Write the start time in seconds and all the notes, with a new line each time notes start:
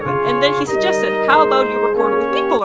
0.00 C#3 F4 G#4 C#5
0.65 G3 D#4 A#4 D#5
1.31 G#3 C5
1.66 G#4
1.94 A#3 C#4 C#5
2.28 G4